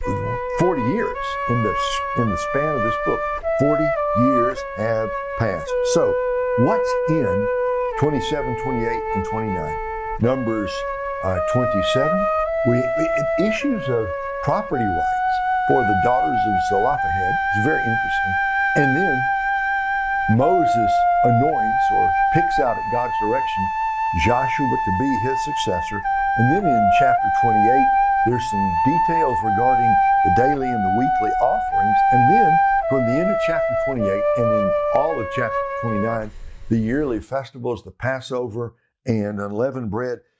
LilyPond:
\new Staff \with { instrumentName = "flute" } { \time 4/4 \tempo 4 = 53 b'4 cis''4 d''4 e''8 d''8 | cis''4 b'2 a'4~ | a'4 cis''4 dis''4 e''4 | cis''4 fis''2 g''4~ |
g''2 f''4 g''4 | a''2. g''8 f''8 | g''4 a''4 g''4 fis''4 | g''4 e''4 d''4 cis''4 | }